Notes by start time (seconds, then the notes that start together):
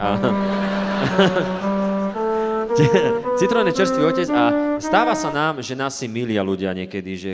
0.02 G3
1.08 F#3
1.60 G3
2.13 A3
2.67 A#3
3.22 B3
3.74 C4
4.26 D4
4.82 D#4